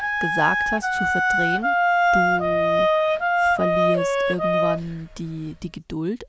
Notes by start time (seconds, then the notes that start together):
0.00 G#5
0.81 F#5
1.61 F5
2.39 D#5
3.19 F5
3.57 D#5
3.95 C#5
4.37 D#5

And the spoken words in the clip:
gesagt hast, zu verdrehen. Du verlierst irgendwann die, die Geduld.